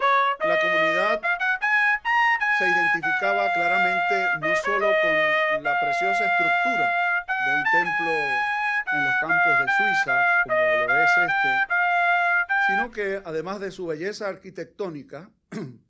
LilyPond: \new Staff \with { instrumentName = "trumpet" } { \time 4/4 \tempo 4 = 149 cis''4 dis''2 f''8 fis''8 | gis''4 ais''4 gis''4. fis''8 | f''2. dis''8 cis''8 | dis''2 f''2~ |
f''2 fis''4 a''8 gis''8~ | gis''2 fis''4 f''4 | g''4 f''4 dis''4 f''4 | g''4 f''2 g''4 | }